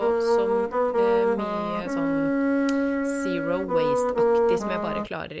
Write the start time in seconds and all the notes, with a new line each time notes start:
0.00 A#3
0.71 B3
0.92 A#3
1.36 G#3
1.83 C#4
3.67 B3
4.14 A#3
4.58 G#3